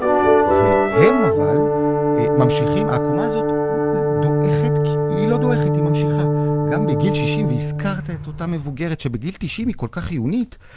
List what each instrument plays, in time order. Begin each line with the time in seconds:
0.00 tuba B3, trombone D4, horn F#4, trumpet D5
0.24 tuba A3
0.44 tuba G3, horn B4, trumpet E5
0.90 tuba A3, trombone C#4, horn A4
1.32 tuba D3, trombone D4, trumpet F#5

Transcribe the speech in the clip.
והם אבל... אה, ממשיכים, העקומה הזאת דועכת, היא לא דועכת, היא ממשיכה. גם בגיל 60, והזכרת את אותה מבוגרת שבגיל 90 היא כל כך חיונית,